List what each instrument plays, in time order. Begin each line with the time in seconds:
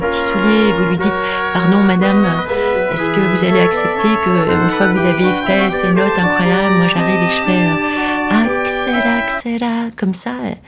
0.00 tuba A#3, trombone C#4, trumpet F4, oboe A#4
0.96 tuba F#3, trombone F#4, trumpet A#4, oboe C#5
1.99 tuba B3, trumpet B4, oboe D#5
2.22 trumpet C#5
2.36 trumpet B4
2.47 tuba G#3, trombone B3, oboe E5
2.73 tuba F#3
2.97 tuba E3, trombone G#4
3.47 tuba A3, trombone A4, trumpet C#5
3.70 tuba B3, trumpet D5
3.94 tuba C#4, trumpet C#5
4.46 tuba D#4, trumpet C5, oboe F#5
4.71 trumpet B4
4.95 tuba E4, trombone G4, oboe G5
5.21 tuba D4, trombone F#4
5.44 tuba C4, trombone E4, trumpet E5
5.58 trombone F#4
5.70 tuba B3, trombone G4, trumpet D5
5.93 tuba A3, trumpet C5, oboe A5
6.21 tuba D4, trombone F#4, trumpet D5
6.43 tuba G3, trombone G4, oboe A#5
6.92 tuba C4, trumpet D#5, oboe A5
7.43 tuba D4, trumpet D5
7.95 trombone F#4
8.43 tuba B3, trombone G4, oboe G5
8.91 tuba C#4, trombone E4, trumpet E5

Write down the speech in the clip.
petits souliers et vous lui dites, pardon, madame, est-ce que vous allez accepter que une fois que vous avez fait ces notes incroyables, moi j'arrive et que je fais euh, accéléra, accéléra, comme ça